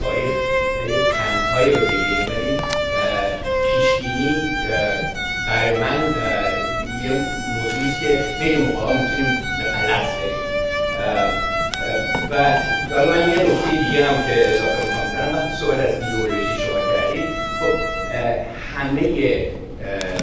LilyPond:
\new Staff \with { instrumentName = "violin" } { \time 4/4 \tempo 4 = 105 c''4. d''8 e''4 f''4 | d''2 c''4 g''4~ | g''4 fis''4 e''2 | fis''2.~ fis''8 g''8~ |
g''8 fis''4 d''2 e''8~ | e''8 fis''4 g''4 fis''4 g''8~ | g''1 | fis''8 e''8 d''4 e''2 | }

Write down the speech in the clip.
تاریخ پندهایی رو بگیریم ولی پیش برای من یه موضوعی که خیلی موقع می‌تونیم به غلط بریم. و حالا من یه نکته دیگه هم که اضافه می‌کنم کنم وقتی صحبت از ایدئولوژی شما کردید خب همه